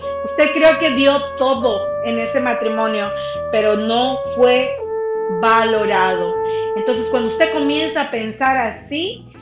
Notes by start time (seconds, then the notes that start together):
0.00 C#5
1.60 D5
4.00 C#5
4.78 A4